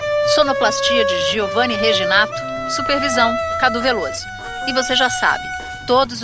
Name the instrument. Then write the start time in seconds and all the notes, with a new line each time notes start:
violin
0.00 D5
0.43 C#5
1.39 D5
2.32 E5
4.19 F#5